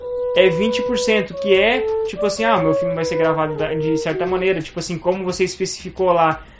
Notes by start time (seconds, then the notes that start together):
0.00 B4
1.30 C#5
1.70 A4
2.15 D5
2.36 C#5
2.98 B4
3.45 A#4
3.55 G#4
3.67 A#4
4.10 F#4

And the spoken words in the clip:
é 20%, que é tipo assim: ah, meu filme vai ser gravado de certa maneira, tipo assim, como você especificou lá.